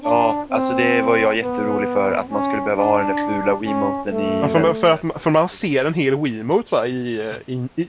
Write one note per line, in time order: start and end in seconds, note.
0.00 0.45 D4
0.47 1.36 C4
1.39 2.26 B3
2.26 2.71 C#4
2.72 3.61 D4
3.61 4.05 C#4
4.05 4.95 A3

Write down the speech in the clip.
Ja, alltså det var jag jätteorolig för. Att man skulle behöva ha den där fula Wiimoten i... Ja, för, för, att, för man ser en hel Wiimote va, i, eh, i, i